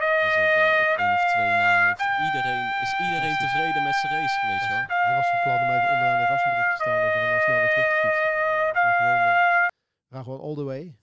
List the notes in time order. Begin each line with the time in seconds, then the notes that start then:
0.00 D#5
0.98 F5
1.98 G5
4.89 F5
6.79 D#5
8.74 F5